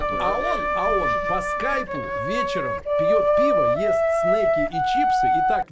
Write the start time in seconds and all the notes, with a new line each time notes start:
0.00 D5
1.87 C#5
2.84 D5
3.75 E5
4.70 F#5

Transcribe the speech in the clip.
такое? А он, а он по скайпу вечером пьет пиво, ест снеки и чипсы, и так